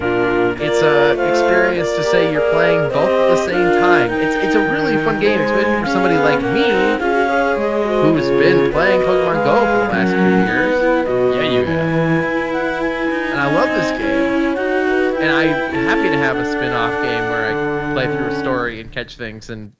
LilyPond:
<<
  \new Staff \with { instrumentName = "clarinet" } { \time 4/4 \tempo 4 = 103 ais'4 d''4 f''4 d''4 | ais'4 dis''4 f''4 g''4~ | g''4 gis''4 f''4 fis''4 | f''4 dis''4 cis''4 dis''4 |
f''4 fis''2 dis''4 | gis''4. fis''8 gis''2~ | gis''4 fis''4 g''4 a''4 | fis''1 | }
  \new Staff \with { instrumentName = "horn" } { \time 4/4 f'4 ais'4 c''4 ais'4 | d''4 c''4 ais'2~ | ais'4 c''4 gis'4 ais'4 | gis'8 cis''4 c''8 gis'4 b'4~ |
b'4 ais'4 b'2~ | b'2. dis''4 | cis''4. b'4. a'4~ | a'1 | }
  \new Staff \with { instrumentName = "viola" } { \time 4/4 d'4 f'2~ f'8 g'8 | gis'4 g'4 f'4 dis'4~ | dis'2 cis'4. dis'8 | f'16 fis'16 gis'4 fis'8 f'4 fis'4 |
gis'4 cis'4 dis'8 e'8 fis'4 | e'2. dis'4 | e'4 fis'4 e'2 | d'2. cis'4 | }
  \new Staff \with { instrumentName = "cello" } { \time 4/4 ais,4 ais4 a4 ais4~ | ais4 c'4 d'4 dis'4 | dis4 gis4 cis'8 b8 ais8 c'8 | cis'4 gis4 cis4 b8 ais8 |
gis4 fis4 b4 b,4 | e4 e'4. dis'8 cis'8 c'8 | cis'4 dis'4 e'4 cis'4 | d'2 d2 | }
>>